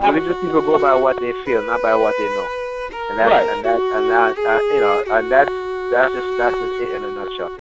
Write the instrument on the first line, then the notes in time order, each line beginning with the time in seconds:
violin
0.02 F#4
1.45 B4
2.92 A#4
3.63 F#4
4.35 G#4
5.06 F#4